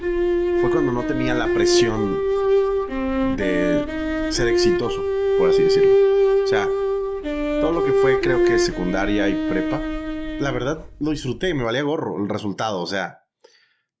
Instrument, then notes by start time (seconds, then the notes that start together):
viola
0.00 F4
0.96 D#4
1.44 F4
1.94 G4
2.88 C4
3.39 D4
3.86 D#4
4.35 F4
4.83 G4
7.23 D4
7.74 G4
8.21 F4
8.71 D#4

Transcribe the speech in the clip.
fue cuando no tenía la presión de ser exitoso, por así decirlo. O sea, todo lo que fue creo que secundaria y prepa, la verdad lo disfruté, me valía gorro el resultado, o sea,